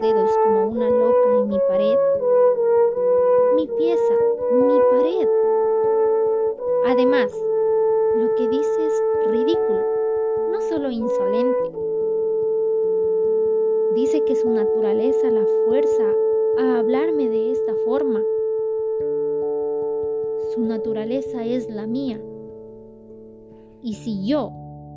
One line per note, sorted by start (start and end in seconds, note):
0.00 0.73 A4
0.75 1.48 B4
1.49 2.19 C#5
2.19 2.55 B4
2.55 2.91 A#4
2.92 3.65 B4
3.68 4.37 A#4
4.37 5.10 B4
5.10 6.57 A4
6.58 7.31 B4
7.31 10.97 A4
10.99 11.72 B4
11.73 23.44 A4